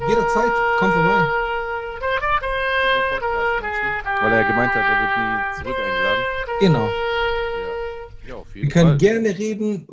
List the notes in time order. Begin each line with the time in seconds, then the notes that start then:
0.00 A#4
2.01 C5
2.20 D5
2.41 C5
3.21 A#4
3.62 G#4
4.04 G4
5.65 C5
6.47 A#4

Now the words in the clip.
Jederzeit, komm vorbei. Zu unserem Podcast, meinst du? Weil er ja gemeint hat, er wird nie zurück eingeladen. Genau. Ja. Ja, auf jeden Wir können Fall. gerne reden.